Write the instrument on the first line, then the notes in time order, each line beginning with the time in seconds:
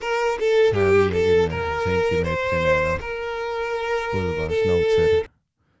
violin
0.00 A#4
0.40 A4
0.73 G4
1.12 A4
1.50 A#4
2.23 C5
3.00 A#4
4.49 A4